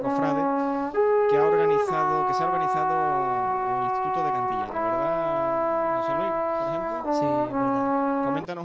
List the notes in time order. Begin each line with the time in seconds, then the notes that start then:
0.00 C#4
0.93 G#4
1.87 F#4
4.71 E4
7.04 D4
7.49 C#4